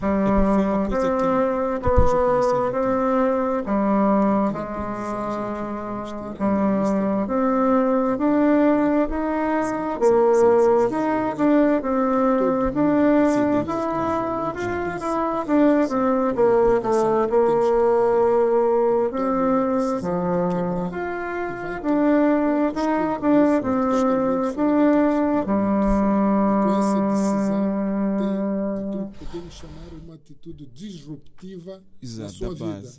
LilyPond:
\new Staff \with { instrumentName = "bassoon" } { \time 4/4 \tempo 4 = 66 g4 c'4 b4 c'4 | g4 gis2 g4 | c'4 d'4 dis'4 ais4 | dis'8 d'8 c'4 d'4 e'4 |
f'8 e'8 d'8 c'8 ais8 a8 ais4~ | ais4 c'4 f4 f'4 | d'4 dis'8 d'8 c'4 d'4 | g1 | }